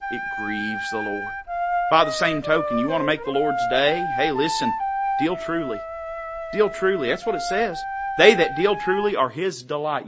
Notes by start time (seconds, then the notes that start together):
0.00 G5
1.46 F5
1.92 D#5
2.42 D5
2.88 C5
3.15 A#4
3.23 C5
3.33 F5
3.84 G5
4.34 A5
4.79 G5
5.28 E5
7.20 F5
7.69 G5
8.62 G#5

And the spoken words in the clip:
It grieves the Lord. By the same token, you want to make the Lord's day? Hey, listen, deal truly. Deal truly. That's what it says. They that deal truly are His delight.